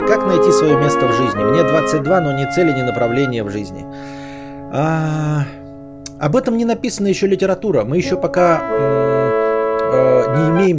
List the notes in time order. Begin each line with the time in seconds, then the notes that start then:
0.00 G#3 C4 G#4
0.67 A#3 C#4 F4 C#5
1.34 G#3 C4 G#4 D#5
2.02 C#3 C#4 F5
3.34 E5
8.03 C#4
8.35 E4
8.68 A3 C#5
10.33 F#5
10.54 G5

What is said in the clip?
как найти свое место в жизни? Мне 22, но ни цели, ни направления в жизни. А, об этом не написана еще литература. Мы еще пока м- э, не имеем